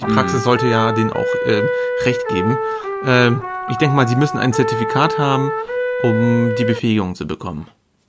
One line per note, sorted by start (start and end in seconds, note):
0.03 0.55 G4
0.55 1.11 A4
1.13 2.25 B4
2.25 2.81 A4
2.83 3.40 G4
3.40 4.51 F#4
4.51 5.64 A4
5.67 6.79 B4